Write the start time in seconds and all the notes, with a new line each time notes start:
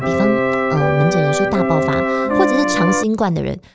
0.00 C4 G4 C5 E5
0.76 B3 D5 G5
1.53 C4 C5 E5
2.28 D4 F4 D5
2.68 B4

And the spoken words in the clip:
比方，呃，门诊人数大爆发，或者是长新冠的人。